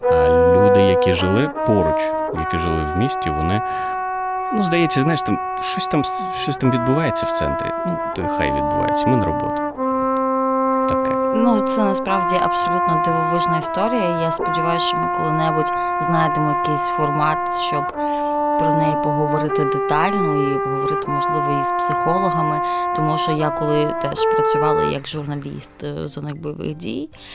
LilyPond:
\new Staff \with { instrumentName = "trombone" } { \time 4/4 \tempo 4 = 77 b4. cis'8 dis'4 fis'4~ | fis'1~ | fis'8 e'2 d'4.~ | d'8 c'2. f'8~ |
f'4. e'4 f'4.~ | f'2. d'4~ | d'4 g'2 f'4~ | f'2 e'4 a'4 | }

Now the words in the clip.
А люди, які жили поруч, які жили в місті, вони. Ну, здається, знаєш, там щось там щось там відбувається в центрі. Ну, то й хай відбувається. Ми на роботу. Таке. Ну, це насправді абсолютно дивовижна історія. Я сподіваюся, що ми коли-небудь знайдемо якийсь формат, щоб про неї поговорити детально і поговорити, можливо, і з психологами, тому що я коли теж працювала як журналіст в зонах бойових дій,